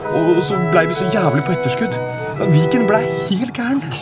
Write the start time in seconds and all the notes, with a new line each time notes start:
0.00 G#3 D#4 B4
0.24 A#4
0.47 C#4 E4 G#4 E5
0.71 B3
0.93 A3 C#5 F#5
1.41 B3 B4
1.88 B2 D#4
2.17 A4
2.35 E3 B3 G4 E5